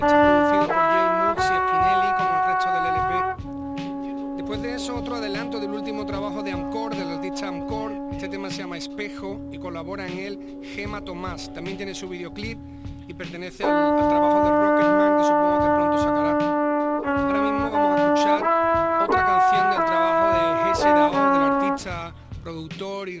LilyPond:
\new Staff \with { instrumentName = "trombone" } { \time 4/4 \tempo 4 = 88 d'4 e'4 fis'2~ | fis'4 cis'2.~ | cis'1~ | cis'1~ |
cis'1 | d'1~ | d'4 cis'4 d'4 e'4 | fis'4 e'4. d'8 cis'4 | }